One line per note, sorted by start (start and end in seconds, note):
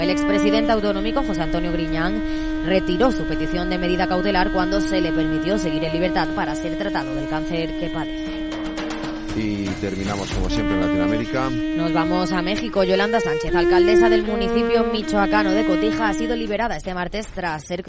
0.00 0.75 D4
0.76 10.48 D#4
10.48 11.23 D4
11.23 12.73 D#4
12.76 13.49 A#4
13.49 14.24 F4
14.26 15.01 A#3
15.01 16.51 D#4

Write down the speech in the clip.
El expresidente autonómico José Antonio Griñán retiró su petición de medida cautelar cuando se le permitió seguir en libertad para ser tratado del cáncer que padece. Y terminamos como siempre en Latinoamérica. Nos vamos a México. Yolanda Sánchez, alcaldesa del municipio michoacano de Cotija, ha sido liberada este martes tras ser